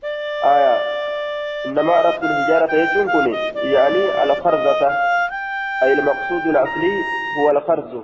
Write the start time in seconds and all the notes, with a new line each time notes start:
0.02 D5
1.75 D#5
2.20 F5
2.67 G5
3.06 F5
3.30 D#5
3.54 D5
4.45 D#5
4.86 F5
5.29 G5
6.64 A#5